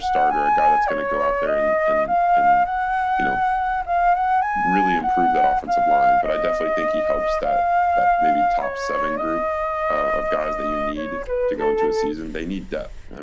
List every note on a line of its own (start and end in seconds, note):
0.00 0.29 F#5
0.29 0.87 G#5
0.87 1.46 C#5
1.46 2.05 D#5
2.07 2.65 F5
2.65 3.84 F#5
3.86 4.14 F5
4.14 4.41 F#5
4.41 5.01 G#5
5.01 5.61 F#5
5.66 6.22 F5
6.22 7.41 D#5
7.42 8.61 F5
8.61 9.16 C#5
9.16 10.94 D#5
10.95 11.24 C#5
11.27 11.57 B4
11.57 12.16 A4